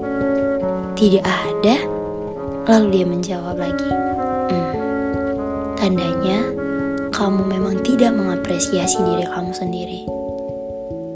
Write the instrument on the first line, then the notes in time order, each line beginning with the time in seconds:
bassoon
0.00 C#4
0.60 F#3
1.20 G#3
1.76 G#2
2.34 C#3
3.56 C#4
4.16 C4
4.76 C#4
5.36 G#3
5.94 C4
6.56 C#4
7.11 G#3
7.72 C#4
8.93 A3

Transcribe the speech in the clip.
Tidak ada. Lalu dia menjawab lagi. Hmm, tandanya kamu memang tidak mengapresiasi diri kamu sendiri.